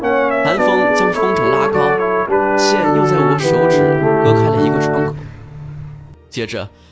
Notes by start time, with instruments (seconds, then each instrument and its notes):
0.00 tuba A#3, trombone C#4, horn C#5, trumpet F#5
0.30 trumpet E5
0.55 tuba B3, trombone D4, horn F#4, trumpet D5
0.86 horn G#4
1.14 tuba A3, trombone E4, horn A4, trumpet C#5
1.43 tuba G3
1.71 tuba F#3, trombone F#4, trumpet D5
1.98 trombone E4, trumpet C#5
2.27 tuba G3, trombone D4, horn G4, trumpet B4
2.81 tuba D3, horn F#4, trumpet A4
3.13 trombone C#4
3.39 tuba E3, trombone B3, horn E4, trumpet G4
3.69 tuba D3
3.97 tuba C#3, trombone A3
4.24 tuba A2
4.52 tuba D3, horn D4, trumpet F#4